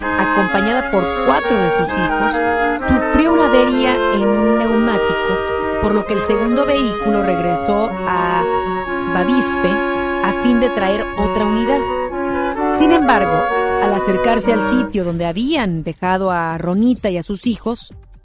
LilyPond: <<
  \new Staff \with { instrumentName = "flute" } { \time 4/4 \tempo 4 = 129 c''4 f''2 g''4 | gis''8 g''8 f''4 dis''4 d''4 | c''4 d''4 dis''2~ | dis''2. f''4~ |
f''4 ais''2 gis''4~ | gis''1 | ais''2 gis''4 fis''4 | f''4 fis''4 dis''4 cis''4 | }
  \new Staff \with { instrumentName = "oboe" } { \time 4/4 gis'2 cis''2 | c''8 ais'8 gis'4 g'8 a'8 ais'4 | c''4 ais'2.~ | ais'4 c''8 cis''8 dis''4. cis''8~ |
cis''1~ | cis''1~ | cis''2~ cis''8 b'8 a'8 b'8 | cis''2 b'4 ais'4 | }
  \new Staff \with { instrumentName = "clarinet" } { \time 4/4 dis'4 cis'4 gis'4 ais'4 | dis'4. d'8 dis'4 f'4~ | f'2 g'2~ | g'4 gis'2.~ |
gis'4 fis'2 f'4~ | f'1 | fis'2 f'4 fis'4 | gis'4 fis'2 dis'4 | }
  \new Staff \with { instrumentName = "bassoon" } { \time 4/4 gis4 cis'4. c'8 ais4 | gis4 ais4 c'4 ais4 | a4 ais4 dis2 | dis'4 gis8 ais8 c'8 gis8 cis'4 |
cis4 fis8 gis8 ais8 fis8 cis'4~ | cis'1 | fis8 gis8 ais8 b8 cis'4 d'4 | cis'8 b8 ais4 b4 g4 | }
>>